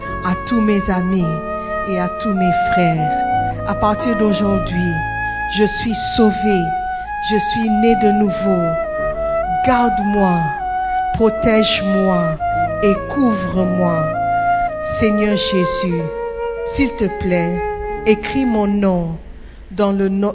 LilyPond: \new Staff \with { instrumentName = "flute" } { \time 4/4 \tempo 4 = 102 cis''2 dis''2 | f''4 fis''4 dis''2 | gis''2 fis''2 | gis''4 fis''4 e''4 dis''8 e''8 |
fis''4 gis''4 fis''4 e''4 | dis''4 f''8 dis''8 cis''4 dis''4 | f''4 dis''4 c''4 ais'4~ | ais'4 gis'2. | }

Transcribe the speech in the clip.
à tous mes amis et à tous mes frères. À partir d'aujourd'hui, je suis sauvé, je suis né de nouveau. Garde-moi, protège-moi et couvre-moi. Seigneur Jésus, s'il te plaît, écris mon nom dans le,